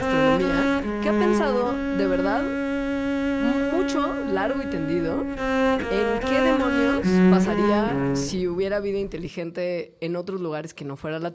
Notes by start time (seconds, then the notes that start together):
0.00 C4
0.40 C#4
0.82 G#3
1.65 C#4
5.37 C4
5.81 A#3
6.21 C4
6.60 C#4
7.03 F#3
7.46 G#3
7.86 C#3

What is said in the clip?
astronomía que ha pensado de verdad mucho, largo y tendido, en qué demonios pasaría si hubiera vida inteligente en otros lugares que no fuera la